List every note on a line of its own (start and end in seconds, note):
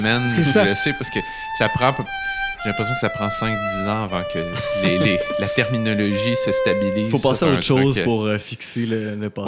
0.00 1.02 G5
1.03 2.04 A5
2.05 2.56 G5
2.58 3.03 F5
3.03 4.04 E5
4.09 6.09 D5
6.09 7.11 C5